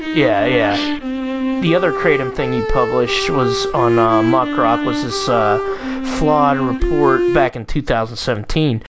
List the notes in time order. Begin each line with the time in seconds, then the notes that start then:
0.00 D#4
0.31 D4
1.00 C4
1.65 G4
2.37 A4
3.04 G4
3.76 F4
4.08 E4
4.40 D4
5.09 G4
5.79 C4
6.80 F4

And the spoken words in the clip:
Yeah, yeah. The other Kratom thing you published was on uh, Rock was this uh, flawed report back in 2017.